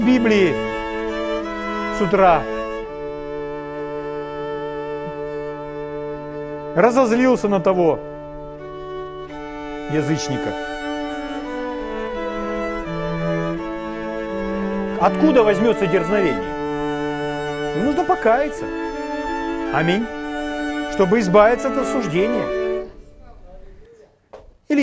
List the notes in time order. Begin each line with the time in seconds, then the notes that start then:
0.00 A2 E4 A4 C#5
0.72 A3
1.08 D5
1.41 G#3 B4 E5
2.11 A3 A4 C#5
2.83 D3 F#4 D5
8.57 F#4
9.27 D4 A4 F#5
10.01 D4
11.10 C#4
11.43 B3 B4
11.78 A3
12.11 G#3 E4 E5
12.85 E3 A4 D5
13.19 G#4
13.56 A3 A4 C#5
14.29 G3
14.99 F#3 D4 D5
15.33 D3
15.71 A3 E5
16.08 C#4
16.41 D3 D4 F#5
17.84 D4
18.57 C#4 E4 A5
18.93 D4
19.27 E4
19.65 G5
19.99 D4 F#5
21.42 A3 C#4 E5
21.77 G4
22.13 B3 D4 F#4 D5
22.50 A3 F#4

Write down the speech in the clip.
Библии с утра. Разозлился на того язычника. Откуда возьмется дерзновение? Им нужно покаяться. Аминь. Чтобы избавиться от осуждения. Или